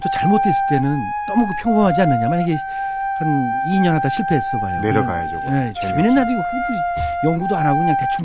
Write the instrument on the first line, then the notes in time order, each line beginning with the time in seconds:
flute
0.00 G5
0.80 G#5
1.64 F5
2.46 G5
5.74 F5
7.39 G5